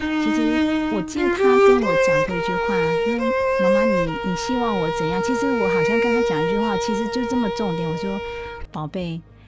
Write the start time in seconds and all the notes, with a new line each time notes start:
0.00 D#4
1.16 F4
1.38 G4
1.82 C5
2.29 A#4
3.19 C5
4.07 A#4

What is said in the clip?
其实我记得她跟我讲过一句话，说：“妈妈，你你希望我怎样？”其实我好像跟她讲一句话，其实就这么重点。我说：“宝贝，